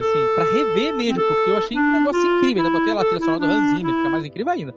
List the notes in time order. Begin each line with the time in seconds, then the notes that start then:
0.00 A4
1.07 C4
1.16 A4
1.72 D4
2.09 F4
2.54 E4
2.97 A4
3.18 E4
3.37 D4
3.80 E4